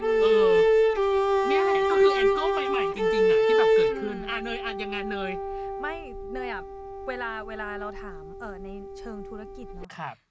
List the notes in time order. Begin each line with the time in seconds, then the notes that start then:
0.00 A4
0.96 G4
2.97 A4
3.92 G4